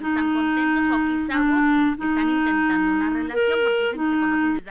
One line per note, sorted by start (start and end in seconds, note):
0.00 1.30 D#4
1.30 1.96 D4
1.97 3.28 D#4
3.32 3.94 A#4
3.94 4.59 D#4